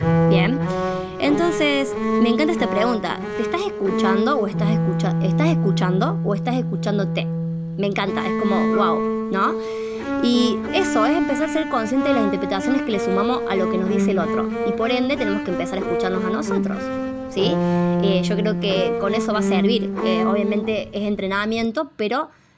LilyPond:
\new Staff \with { instrumentName = "double bass" } { \time 4/4 \tempo 4 = 93 e4 fis4 gis4 a4 | fis4 gis4 a4 e4~ | e1~ | e8 a2. cis'8 |
a8 d'2 cis'4 d'8 | ais4 a8 g8 a8 ais8 c'8 d'8 | c'8 ais8 a8 g8 c'4 f4~ | f4 ais8 a8 g4 a4 | }